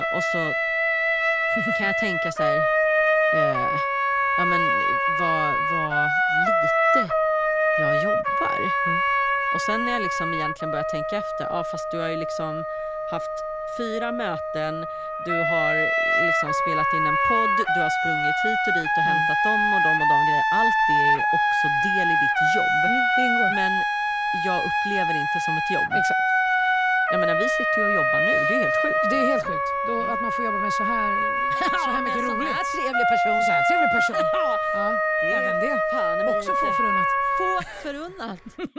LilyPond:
\new Staff \with { instrumentName = "trumpet" } { \time 4/4 \tempo 4 = 51 e''2 dis''4 cis''4~ | cis''4 fis''8 e''8 dis''4 cis''4~ | cis''4 dis''2.~ | dis''4 e''4 cis''4 fis''4 |
gis''4 a''4 gis''4 fis''4 | gis''2 fis''4 dis''4~ | dis''4 cis''2. | f''4 dis''2 cis''4 | }